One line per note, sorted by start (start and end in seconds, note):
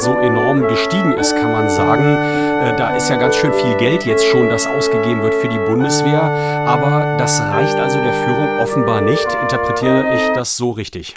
0.00 0.57 B3
0.00 0.58 D4
0.00 0.57 F#4
0.00 0.58 D5
0.57 1.15 A3
0.57 1.16 C#4
0.57 2.88 A4
0.57 1.17 E5
1.17 1.75 D4
1.17 4.05 D4
1.17 3.47 F#5
1.77 2.33 D3
2.33 2.62 D4
2.62 2.88 C#4
2.88 3.17 B3
2.88 4.05 B4
3.21 3.49 A3
3.47 4.07 G3
3.47 5.77 E5
4.05 5.80 A3
4.05 5.78 C#4
4.05 7.52 A4
5.78 7.51 D3
5.78 8.67 D4
5.78 7.51 F#5
7.51 8.96 G3
7.51 10.09 A#4
7.51 8.67 G5
8.67 9.24 G4
8.67 9.82 D5
8.97 9.25 A3
9.24 9.83 A#3
9.24 9.82 F4
9.82 10.40 C4
9.82 10.40 D#4
9.82 10.39 D#5
10.09 10.37 A4